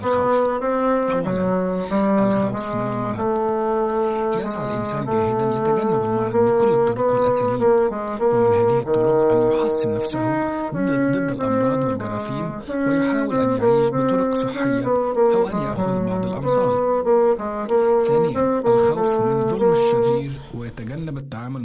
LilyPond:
\new Staff \with { instrumentName = "bassoon" } { \time 4/4 \tempo 4 = 95 b4 c'4 fis4 g4 | gis4 a2 gis4 | a2 ais4 b4 | ais8 gis8 ais4 dis2 |
dis'4 cis'4 c'4 gis4 | cis'4 c'8 ais8 c'4 cis'8 b8 | ais8 gis8 fis4 b4 ais8 gis8 | ais4 c'8 ais8 a4 ais4 | }